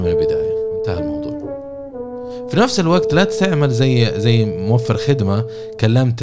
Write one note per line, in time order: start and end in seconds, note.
0.01 0.95 A3
0.95 1.43 D4
1.44 1.92 C#4
1.92 2.89 B3
2.91 5.81 A3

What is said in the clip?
من البداية. وانتهى الموضوع. في نفس الوقت لا تعمل زي زي موفر خدمة كلمت